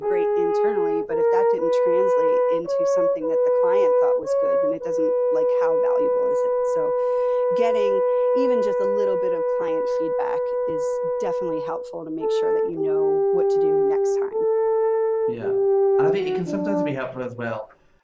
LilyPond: \new Staff \with { instrumentName = "horn" } { \time 4/4 \tempo 4 = 113 gis'2 ais'4 b'4~ | b'4 cis''4 b'2 | cis''4 b'2.~ | b'1~ |
b'1~ | b'2. a'4 | g'2. a'4~ | a'4 g'4. fis'8 d'4 | }